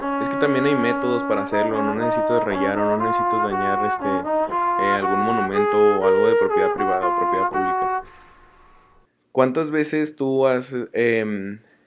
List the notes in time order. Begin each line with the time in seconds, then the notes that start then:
0.00 C#4
1.51 D#4
1.72 C#4
1.98 D#4
2.53 C#4
2.73 D#4
2.99 F4
3.50 F#4
4.00 C#4
4.24 D#4
4.49 F4
5.01 F#4
5.52 G#4
6.01 A#4
6.49 G#4
6.77 F#4
7.01 F4
7.53 F#4